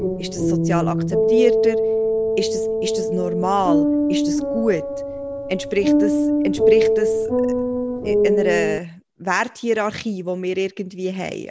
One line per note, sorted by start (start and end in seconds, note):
0.00 0.37 F#3
0.38 1.10 E3
1.10 3.64 A3
3.64 4.37 D4
4.38 5.82 C#4
5.82 6.56 D4
6.57 7.28 A3
7.28 8.02 B3
8.03 8.76 G#3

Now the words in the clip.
Ist das sozial akzeptierter? Ist das, ist das normal? Ist das gut? Entspricht das, entspricht das äh, einer Werthierarchie, die wir irgendwie haben?